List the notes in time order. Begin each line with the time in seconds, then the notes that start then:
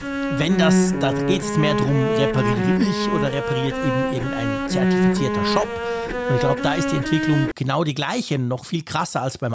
0.01 C#4
0.48 F#3
0.93 C#3
1.41 G#3
1.88 A3
2.34 G#3
2.57 F#3
2.83 G#3
3.27 A#3
3.70 C4
4.23 C#4
4.70 F#3
5.16 G#3
5.62 A#3
6.11 B3
6.58 C#4
7.02 D#4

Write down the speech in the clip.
wenn das, da geht es jetzt mehr darum, repariere ich oder repariert eben irgendein zertifizierter Shop. Und ich glaube, da ist die Entwicklung genau die gleiche, noch viel krasser als beim